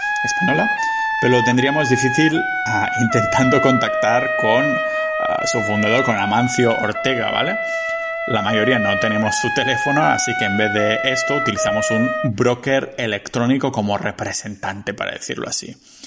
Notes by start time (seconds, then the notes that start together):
0.00 G#5
0.77 A5
1.56 G#5
2.33 F#5
3.09 E5
3.85 D#5
5.38 E5
6.14 F#5
6.93 E5
8.46 D#5
9.24 G#5
10.00 F#5
10.77 E5
11.55 D#5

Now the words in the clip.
española, pero lo tendríamos difícil ah, intentando contactar con ah, su fundador, con Amancio Ortega, ¿vale? La mayoría no tenemos su teléfono, así que en vez de esto utilizamos un broker electrónico como representante, para decirlo así,